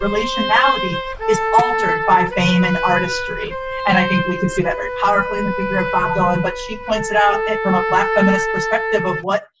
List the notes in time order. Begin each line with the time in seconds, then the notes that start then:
0.00 C5
1.19 A4
2.31 B4
3.49 C5
4.62 B4
6.92 A4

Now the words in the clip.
Relationality is altered by fame and artistry. And I think we can see that very powerfully in the figure of Bob Dylan. But she points it out from a Black feminist perspective of what